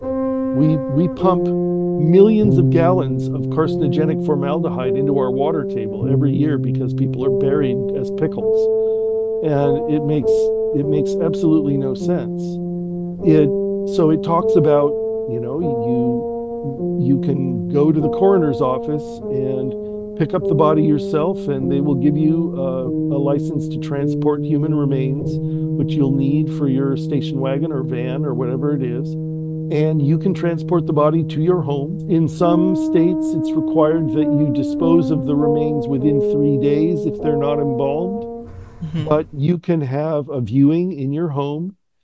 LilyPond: \new Staff \with { instrumentName = "tuba" } { \time 4/4 \tempo 4 = 50 c'4 f4 c4 f4 | g4 c4 g4 a4 | ais8 a8 g4 f4 g4 | a4 ais4 f4 ais4 |
gis4 g4 f4 dis4 | d4 dis2.~ | dis2. dis'4~ | dis'8 d'8 c'8 ais8 gis4 ais4 | }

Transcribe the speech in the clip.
We we pump millions of gallons of carcinogenic formaldehyde into our water table every year because people are buried as pickles and it makes it makes absolutely no sense it so it talks about you know you you can go to the coroner's office and pick up the body yourself and they will give you a, a license to transport human remains which you'll need for your station wagon or van or whatever it is and you can transport the body to your home. In some states, it's required that you dispose of the remains within three days if they're not embalmed. Mm-hmm. But you can have a viewing in your home.